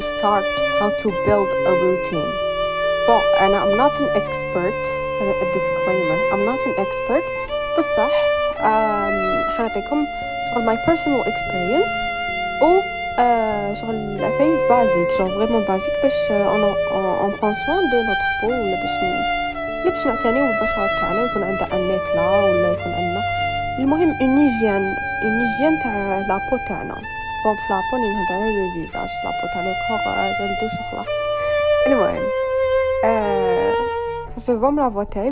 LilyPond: \new Staff \with { instrumentName = "violin" } { \time 4/4 \tempo 4 = 56 d''4 c''4 d''2 | c''2. d''4 | e''4 f''2.~ | f''4~ f''16 c''4 d''4.~ d''16~ |
d''16 g''4 f''4 e''4.~ e''16~ | e''16 d''4 f''4 g''4.~ g''16~ | g''4~ g''16 a''4.~ a''16 f''4~ | f''4 d''4 c''4 ais'4 | }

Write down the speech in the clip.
start how to build a routine bon أنا I'm not an expert هذا a disclaimer I'm not an expert بصح حنعطيكم شغل my personal experience و شغل فايز بازيك شغل فريمون بازيك باش اون اون برون سوان دو نوتر بو ولا باش ولا باش نعتنيو بالبشره تاعنا ويكون عندها أن نيكلا ولا يكون عندنا. المهم اون هيجين اون هيجين تاع لابو تاعنا. بون في لابو ني نهضر على لو فيزاج لابو تاع لو كور جلدوش وخلاص المهم ça se voit la voix تاعي